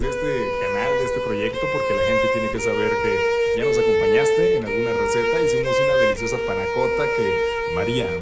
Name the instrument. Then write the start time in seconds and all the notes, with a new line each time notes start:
violin
0.02 B4
1.52 C5
2.57 A#4
3.59 A4
4.65 A#4
5.63 C5
6.15 A#4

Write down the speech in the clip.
de este canal, de este proyecto, porque la gente tiene que saber que ya nos acompañaste en alguna receta, hicimos una deliciosa panacota que María,